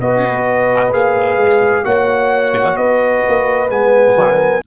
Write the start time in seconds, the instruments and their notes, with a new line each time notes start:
0.00 tuba B3, trombone F#4, horn B4, trumpet D#5
0.92 tuba A#3, trombone G#4, trumpet F5
1.36 tuba G#3
1.83 tuba A#3, trombone F#4, horn C#5, trumpet F#5
2.76 tuba B3, horn B4, trumpet D#5
3.28 tuba A#3
3.70 tuba G#3, trombone B3, trumpet G#5
4.15 tuba F#3, horn A#4